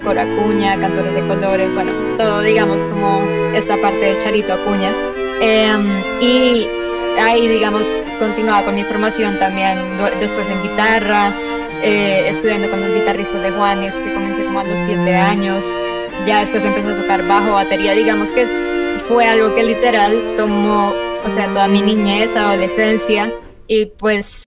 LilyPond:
<<
  \new Staff \with { instrumentName = "violin" } { \time 4/4 \tempo 4 = 82 a'4 gis'4 fis'4 e'4 | b'4 c''4 d''4 e''4 | f''4 d''4 dis''4 f''4 | g''2 f''2 |
g''4 f''4 g''2 | a''4 ais''4 a''8 g''8 f''4 | g''4 f''4 dis''2 | d''4 dis''4 f''4 d''4 | }
  \new Staff \with { instrumentName = "violin" } { \time 4/4 e'2 dis'4 b4 | gis'4 a'4 g'2 | c''4 ais'4. a'8 ais'4~ | ais'4 c''2 ais'4~ |
ais'4 a'4 d''4 c''4~ | c''4 d''4 c''4. ais'8~ | ais'2 c''2 | ais'2 c''4. ais'8 | }
  \new Staff \with { instrumentName = "viola" } { \time 4/4 cis'4 b4. a8 gis4 | e'2 d'4 c'4~ | c'4 f'4 dis'4 d'4 | dis'2. d'4 |
dis'4 f'2 e'4 | f'2 dis'4 f'4 | dis'4 f'4 g'4 f'4~ | f'4 g'4 f'2 | }
  \new Staff \with { instrumentName = "cello" } { \time 4/4 a,4 e4 b,4 e4~ | e4 a4 b4 c'4 | a4 ais4 c'4 ais4 | dis'8 d'8 c'8 ais8 gis4 ais4 |
dis4 a4 ais4 c'4 | f4 ais4 c'4 d'4 | dis'4 d'4 c'4 a4 | ais4 g4 a4 ais4 | }
>>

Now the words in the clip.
coro Acuña, cantores de colores, bueno, todo digamos como esta parte de Charito Acuña. Eh, y ahí digamos continuaba con mi formación también después en guitarra, eh, estudiando con los guitarristas de Juanes que comencé como a los siete años. Ya después empecé a tocar bajo, batería, digamos que es fue algo que literal tomó, o sea, toda mi niñez, adolescencia y pues